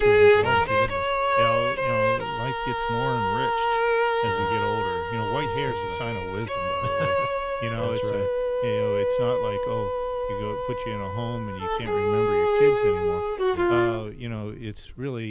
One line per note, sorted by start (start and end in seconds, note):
0.00 0.43 G#4
0.44 0.66 A#4
0.66 0.88 C5
0.89 1.76 C#5
1.76 2.19 C5
2.19 6.46 A#4
6.47 7.76 C#5
7.76 11.58 B4
11.58 11.80 A4
11.86 13.37 G#4
13.37 13.56 F#4
13.56 14.00 F4